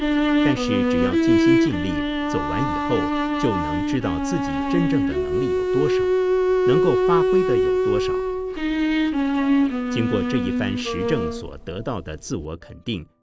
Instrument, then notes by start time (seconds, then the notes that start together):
viola
0.00 D4
0.55 B3
1.12 E4
1.71 D4
4.00 C#4
5.11 F#4
8.56 D#4
9.12 C#4
9.70 B3
10.84 A#3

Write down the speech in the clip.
但是，只要尽心尽力走完以后，就能知道自己真正的能力有多少，能够发挥的有多少。经过这一番实证所得到的自我肯定，